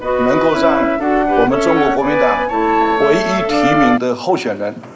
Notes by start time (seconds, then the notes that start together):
0.00 B3 F#4 B4 D#5
0.50 C#4 E4 E5
0.99 D4 F#4 A4 F#5
1.28 G4 B4
1.47 C#4 A4 C#5 E5
1.74 F#5
1.97 B3 B4 D5 G#5
2.47 A3 E4 C#5 A5
2.98 A4 E5
3.47 D4 D5 F5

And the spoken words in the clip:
：“能够让我们中国国民党唯一提名的候选人